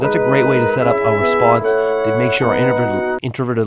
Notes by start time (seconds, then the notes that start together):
0.00 G#3 D#4 B4
0.41 A#4
0.79 C#4 E4 G#4 E5
1.20 B3
1.60 A3 C#5 F#5
2.41 B3 D#4 B4
2.81 F#4